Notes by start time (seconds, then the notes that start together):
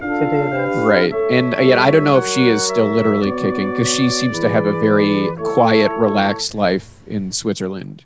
0.00 D4 F4 A4 F5
0.53 G4 B4
1.08 A3 A4 C#5 E5
1.59 G3
2.13 F#3 A#4 F#5
2.68 E5
3.21 B3 F#4 D5
4.29 E3 G#4 B4
5.35 A3 E4 A4 C#5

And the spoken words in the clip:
to do this. right. And yet i don't know if she is still literally kicking because she seems to have a very quiet relaxed life in switzerland.